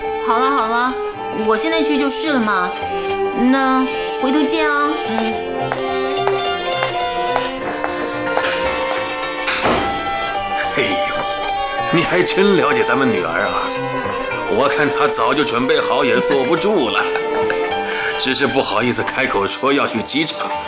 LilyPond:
\new Staff \with { instrumentName = "violin" } { \time 4/4 \tempo 4 = 104 a'4. gis'8 a'2~ | a'4 g'4 a'2~ | a'2 g'4. c''8 | b'4 c''2.~ |
c''4 e''4 d''2 | cis''4 a'2 b'4~ | b'4 a'2 b'4~ | b'4 a'2. | }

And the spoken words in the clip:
好了好了，我现在去就是了嘛。那回头见啊！嗯。哎呦，你还真了解咱们女儿啊！我看他早就准备好，也坐不住了，只是不好意思开口说要去机场，